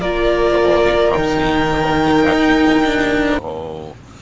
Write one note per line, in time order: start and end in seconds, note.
0.00 1.13 A#3
0.00 1.14 F4
0.00 3.39 A#4
0.00 1.12 D5
1.12 2.27 D#3
1.12 3.39 D#4
1.12 3.39 G5
2.27 2.83 D#4
2.84 3.39 D4